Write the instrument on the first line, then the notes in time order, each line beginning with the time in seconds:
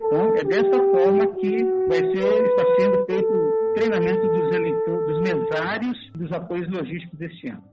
horn
0.00 A4
0.44 G4
1.32 F#4
2.19 B4
3.09 A4